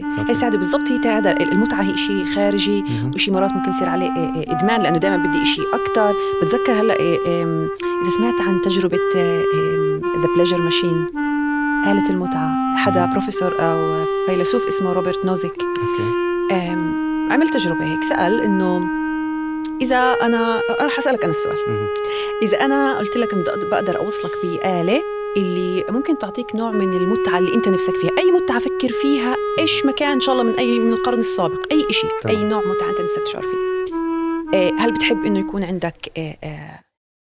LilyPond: \new Staff \with { instrumentName = "clarinet" } { \time 4/4 \tempo 4 = 54 d'2. c'4 | b8 d'8 g'2 f'4 | g'4 f'4 d'4 c'4 | g'2 f'4 dis'4~ |
dis'2 ais'4 gis'4~ | gis'1 | fis'2 gis'4 fis'4~ | fis'8 gis'16 a'16 gis'4 fis'8 e'8 dis'4 | }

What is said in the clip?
هي أوكي. السعادة. بالضبط هي هذا المتعة هي شيء خارجي مهم. وشي مرات ممكن يصير عليه إيه إيه إدمان لأنه دائما بدي شيء أكثر بتذكر هلأ إم، إذا سمعت عن تجربة the pleasure machine آلة المتعة. حدا مهم. بروفيسور أو فيلسوف اسمه روبرت نوزيك. أوكي. أم، عمل تجربة هيك. سأل إنه إذا أنا راح أسألك أنا السؤال. إذا أنا قلت لك بقدر أوصلك بآلة اللي ممكن تعطيك نوع من المتعة اللي أنت نفسك فيها. أي متعة فكر فيها إيش ما كان إن شاء الله من أي من القرن السابق؟ أي شيء. أي نوع متعة أنت نفسك تشعر فيه. آه، هل بتحب إنه يكون عندك آه، آه،